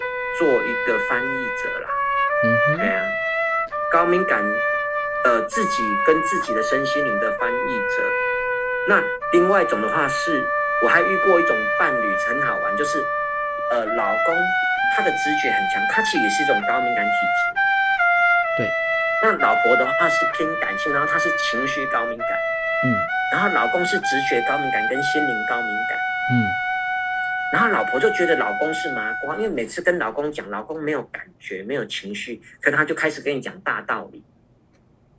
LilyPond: \new Staff \with { instrumentName = "trumpet" } { \time 4/4 \tempo 4 = 65 b'2 cis''8 d''8 e''4 | d''2 cis''4 d''4 | b'2 d''2~ | d''2. e''8 fis''8 |
g''4~ g''16 a''16 g''8 f''4 g''8 f''8 | e''4 f''8 e''8 d''2 | e''4 fis''4 g''4 fis''4~ | fis''1 | }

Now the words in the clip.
做一个翻译者啦。嗯哼，对啊，高敏感，呃，自己跟自己的身心灵的翻译者。那另外一种的话是，我还遇过一种伴侣很好玩，就是呃，老公他的直觉很强，他其实也是一种高敏感体质。对，那老婆的话是偏感性，然后他是情绪高敏感。嗯。然后老公是直觉高敏感跟心灵高敏感，嗯，然后老婆就觉得老公是麻瓜，因为每次跟老公讲，老公没有感觉，没有情绪，可他就开始跟你讲大道理。